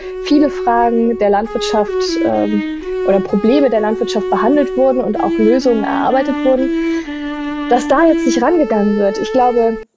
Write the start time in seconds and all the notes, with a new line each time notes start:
0.00 F#4
1.44 G#4
1.87 F#4
2.08 E4
2.33 D#4
2.81 F#4
3.28 G#4
3.75 F#4
5.15 E4
5.60 C#4
6.09 D4
6.57 E4
7.05 D4
7.96 E4
8.45 A4